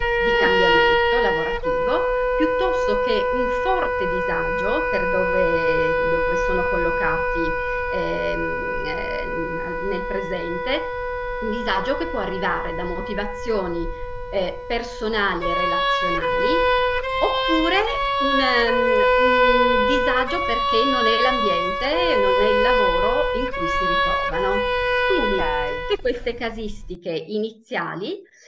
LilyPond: \new Staff \with { instrumentName = "oboe" } { \time 4/4 \tempo 4 = 74 ais'2 b'2~ | b'1~ | b'1~ | b'1~ |
b'2. cis''4 | b'4 c''4 cis''4 b'4~ | b'4 cis''2 b'4~ | b'4 cis''4 b'2 | }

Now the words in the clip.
di mm. cambiamento lavorativo piuttosto che un forte disagio per dove, dove sono collocati eh, eh, nel presente, un disagio che può arrivare da motivazioni eh, personali e relazionali oppure un, um, un, disagio perché non è l'ambiente, non è il lavoro in cui si ritrovano. Quindi okay. tutte queste casistiche iniziali